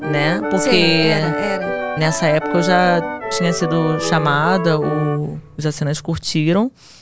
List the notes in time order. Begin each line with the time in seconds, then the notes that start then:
0.00 D#4 G4 A#4 G5
0.20 C5
0.39 D4 A4 D5 F#5
0.79 C#4 A#4 E5 G5
1.20 D4 A4 D5 F#5
1.42 C#4
1.60 B3 G4 G5
1.80 F#4
2.00 C#4 E4 E5 A5
2.19 G5
2.39 D4 A4 D5 F#5
2.79 B3 D4 G5
2.99 B4 F#5
3.20 A3 A4 C#5 E5
3.41 G4
3.59 B3 F#4 B4 D5
3.97 E3 G#4
4.38 A3 E4 A4 C#5
4.80 D3 F#4 D5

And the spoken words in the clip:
Né? Porque Sim, era, era. nessa época eu já tinha sido chamada, o, os assinantes curtiram.